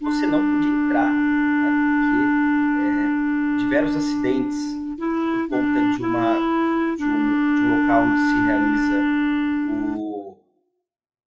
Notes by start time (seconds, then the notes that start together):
0.00 D4
4.98 E4
5.48 D4
6.00 E4
6.97 D4